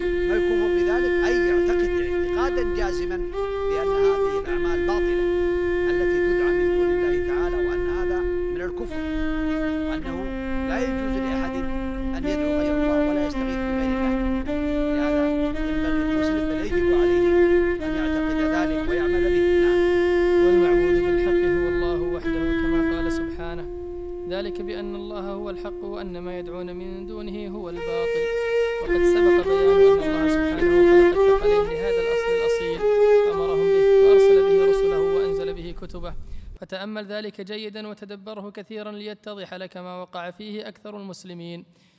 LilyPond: \new Staff \with { instrumentName = "viola" } { \time 4/4 \tempo 4 = 54 f'2. g'4 | f'1 | dis'4 c'2 d'4 | c'4 d'4 dis'4 f'4 |
dis'4 f'2. | e'4 f'2.~ | f'4 ais'4 f'8 g'8 dis'8 f'8 | g'16 gis'16 ais'4 gis'8 g'2 | }